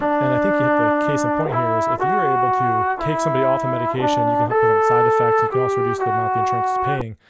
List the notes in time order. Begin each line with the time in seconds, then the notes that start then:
0.00 D4
1.52 E4
2.00 F#4
2.98 E4
4.00 D4
4.50 A4
5.51 G4
6.00 F#4